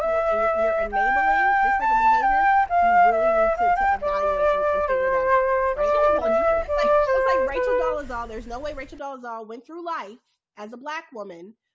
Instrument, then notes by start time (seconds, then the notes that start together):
flute
0.00 E5
0.91 G5
1.80 A5
2.22 G5
2.69 F5
3.11 E5
3.57 F5
3.75 G5
4.01 D5
4.87 C5
5.76 D5
6.20 E5
6.67 D5
7.06 C5
7.53 B4